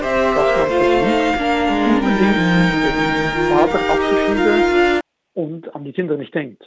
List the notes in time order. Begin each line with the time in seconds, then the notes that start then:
0.00 C4 G4 C5 E5
0.36 A#3
0.66 A3 F4 F5
1.02 D#4
1.36 A#3 D4 A#4
1.68 G#3
2.01 G3 D#4 G5
2.37 F3
2.72 D#3
3.35 F4
3.66 D#4 G4 F5
4.01 D#5
4.35 F4 F5
4.71 D4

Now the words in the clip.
dass man versucht, unbedingt den Vater abzuschieben, und an die Kinder nicht denkt.